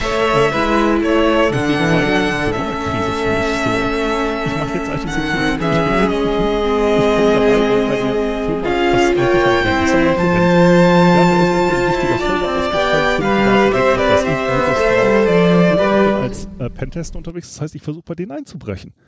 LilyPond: <<
  \new Staff \with { instrumentName = "violin" } { \time 4/4 \tempo 4 = 118 e''2 cis''4 fis''4~ | fis''4 e''2.~ | e''2 fis''4 e''4 | dis''1~ |
dis''4 f''4 g''2 | a''1~ | a''4 g''4 f''4 e''8 d''8 | e''2 d''2 | }
  \new Staff \with { instrumentName = "violin" } { \time 4/4 cis''4 b'4 a'2~ | a'1~ | a'2. gis'4~ | gis'1~ |
gis'2 cis''4 c''4~ | c''1 | d''2 b'4 c''8 b'8 | c''2. b'4 | }
  \new Staff \with { instrumentName = "viola" } { \time 4/4 a'4 e'2 d'4~ | d'4 cis'2.~ | cis'2~ cis'8 c'8 cis'4~ | cis'4 c'2.~ |
c'4 f'2 e'4 | f'1~ | f'4 g'2.~ | g'4 a'2 g'4 | }
  \new Staff \with { instrumentName = "cello" } { \time 4/4 a4 gis4 a4 d8 e8 | fis8 d8 a2.~ | a2 dis4 e8 fis8 | gis1~ |
gis4 cis'4 ais4 c'4 | f2. f'8 e'8 | d'8 c'8 b4 g4 c'4~ | c'8 b8 a8 g8 f4 g4 | }
>>